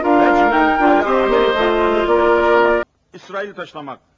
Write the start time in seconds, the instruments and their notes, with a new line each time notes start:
0.00 bassoon D4, clarinet F4, oboe A#4, flute F5
0.51 bassoon D#4, clarinet D#4, flute G5
0.78 bassoon D4, clarinet F4
1.04 bassoon C4, clarinet G4, oboe C5, flute D#5
1.29 bassoon A#3
1.54 bassoon A3, clarinet F4
2.06 bassoon A#3, oboe A#4, flute D5